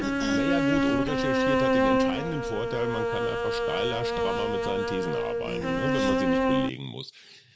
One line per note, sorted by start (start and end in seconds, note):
0.00 1.07 C#4
1.07 2.13 C4
2.13 5.62 A#3
5.62 6.69 C4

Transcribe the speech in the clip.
naja gut, unrecherchiert hat den entscheidenden Vorteil, man kann einfach steiler, strammer mit seinen Thesen arbeiten, mhm. ne, wenn man sie nicht belegen muss.